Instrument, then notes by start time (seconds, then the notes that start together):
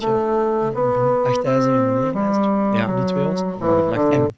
bassoon
0.00 A3
0.74 B3
1.44 C4
2.13 G3
2.85 F#3
3.60 E3
3.93 D3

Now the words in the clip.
je, wat ik naar binnen, acht ijzer en een negen ijzer ja. op die twee holes. Om naar de vlag te en gaan.